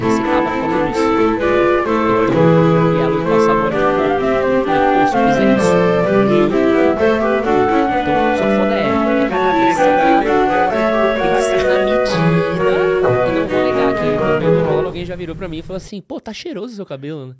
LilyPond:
<<
  \new Staff \with { instrumentName = "flute" } { \time 4/4 \tempo 4 = 129 a'2. d''4 | c''4 b'2 c''4 | d''8 e''16 f''16 e''8 c''8 g''4 f''8 e''8 | d''2 e''2 |
fis''2 e''2 | a''4 g''4 fis''4 e''4 | fis''8 e''8 dis''4 cis''2 | dis''8 cis''8 dis''2 b'4 | }
  \new Staff \with { instrumentName = "clarinet" } { \time 4/4 e'2 a'4 b'4 | a'4 gis'2 a'4 | g'2. c''4~ | c''4 b'8 a'8 g'4 c''8 b'8 |
a'4 b'2 a'8 b'8 | cis''4 b'4 a'8 b'8 cis''4~ | cis''4 b'16 cis''16 b'4. ais'4 | b'4 fis'4 gis'8 ais'8 gis'8 fis'8 | }
  \new Staff \with { instrumentName = "viola" } { \time 4/4 c'8 d'8 e'8 d'8 e'4 f'4 | e'1 | d'4 c'4 d'4 c'4 | a'4 g'8 f'8 e'4 a'8 g'8 |
fis'8 e'8 d'2 cis'4 | fis'8 e'8 d'8 e'8 fis'8 gis'8 a'8 g'8 | fis'2 gis'4 fis'4~ | fis'8 e'8 dis'8 cis'8 b8 ais8 gis4 | }
  \new Staff \with { instrumentName = "double bass" } { \time 4/4 a8 b8 c'8 b8 c'8 a8 gis4 | a4 e2 a4 | b4 c'4 b4 a8 g8 | f4 g4 c'8 b8 a4 |
d'8 cis'8 b8 a8 g4 a4 | fis4 b8 cis'8 d'4 a4 | ais4 b4 e4 fis4 | b,4 b8 ais8 gis8 fis8 e8 dis8 | }
>>